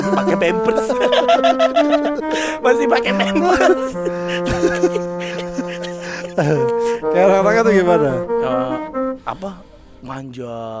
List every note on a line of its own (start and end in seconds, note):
0.00 0.43 G3
0.46 0.88 A3
0.88 1.32 B3
1.32 1.75 C4
1.75 2.19 D4
2.19 2.61 D#4
2.61 3.05 A#3
3.06 3.49 G3
3.50 3.91 C4
3.91 6.52 F3
6.54 6.98 A#3
7.01 7.39 D#3
7.39 7.60 F3
7.63 7.83 G3
7.83 8.05 A3
8.08 8.26 F3
8.26 8.48 A#3
8.48 8.68 C4
8.68 8.90 D#4
8.93 9.14 C4